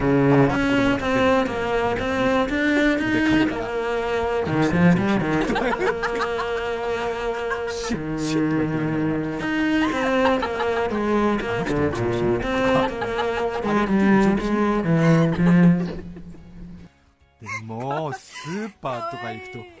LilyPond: \new Staff \with { instrumentName = "cello" } { \time 4/4 \tempo 4 = 121 cis4 cis'4 c'4 ais4 | c'4 d'4 dis'4 ais4~ | ais4 dis8 f8 g8 dis8 ais4~ | ais1 |
dis2. dis'4 | c'4 ais4 gis4 ais8 d8 | ais,4 c'4 ais4. gis8 | g4 gis4 e4 f4 | }